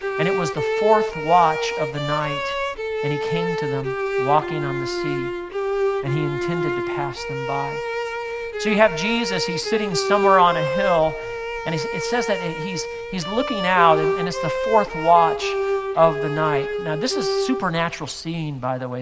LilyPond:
\new Staff \with { instrumentName = "violin" } { \time 4/4 \tempo 4 = 109 g'4 a'4 ais'4. d''8 | cis''4 a'2 g'4 | f'2 g'4 f'4~ | f'4 ais'2~ ais'8 gis'8 |
ais'4. gis'8 g'4 c''4 | ais'1 | d''4 g'4 c''4 ais'8 gis'8 | g'4 gis'2 g'4 | }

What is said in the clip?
And it was the fourth watch of the night, and he came to them walking on the sea, and he intended to pass them by. So you have Jesus, he's sitting somewhere on a hill, and it says that he's, he's looking out, and, and it's the fourth watch of the night. Now, this is supernatural scene, by the way.